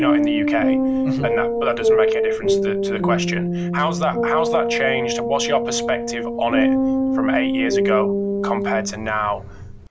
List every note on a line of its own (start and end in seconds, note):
0.00 0.59 D4
0.59 1.18 C4
1.20 1.79 A#3
1.80 2.39 A3
2.42 2.99 G3
2.99 4.13 F3
4.13 6.48 A#3
6.50 7.67 C4
7.67 8.84 G3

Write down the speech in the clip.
not in the UK, mm-hmm. and that, but that doesn't make a difference to the, to the question. How's that? How's that changed? What's your perspective on it from eight years ago compared to now,